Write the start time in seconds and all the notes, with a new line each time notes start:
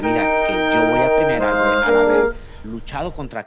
0.00 D#4 A#4 G5
0.94 D#3
1.37 G#3 C5 F5
1.83 A#3 D4 A#4
2.06 G#4